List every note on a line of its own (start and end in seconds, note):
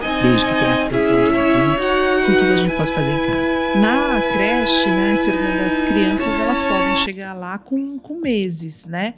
0.00 0.90 C4
0.00 0.90 D#4
0.00 0.88 D#5
0.00 0.89 G#5
0.90 1.76 C#4
0.90 1.77 E4
0.90 1.33 G#4
0.90 1.80 E5
1.33 2.21 C#5
1.76 2.65 D#4
1.76 2.65 F#4
1.76 2.67 F#5
2.22 6.18 B4
2.67 7.06 E4
2.67 5.30 E4
2.67 6.19 G#5
5.30 6.18 D#4
6.18 7.06 C#4
6.18 7.06 C#5
6.18 7.06 A5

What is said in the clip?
desde que tenha a supervisão de um adulto. Isso tudo a gente pode fazer em casa. Na creche, né, Fernanda, as crianças elas podem chegar lá com, com meses, né?